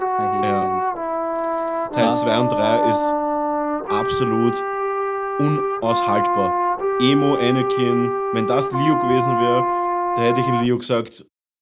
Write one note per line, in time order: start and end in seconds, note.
0.00 0.95 F#4
0.95 1.90 E4
1.90 3.84 D4
3.87 5.81 G4
5.81 6.77 F4
6.80 8.71 G4
8.71 10.65 F4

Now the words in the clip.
I hate Ja. sand. Teil Ah. 2 und 3 ist absolut unaushaltbar. Emo, Anakin, wenn das Leo gewesen wäre, da hätte ich in Leo gesagt,